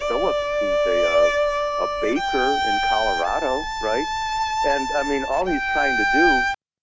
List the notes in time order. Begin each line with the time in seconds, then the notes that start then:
0.00 D5
2.15 G5
3.24 A5
5.45 G5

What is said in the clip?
Phillips, who's a a baker in Colorado, right? And I mean, all he's trying to do